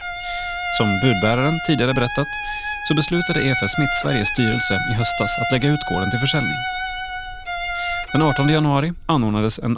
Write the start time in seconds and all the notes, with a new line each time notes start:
0.00 F5
1.88 G#5
3.11 F#5
3.72 F5
4.08 F#5
4.23 G#5
4.36 F#5
4.98 F5
5.59 F#5
7.45 F5
8.07 F#5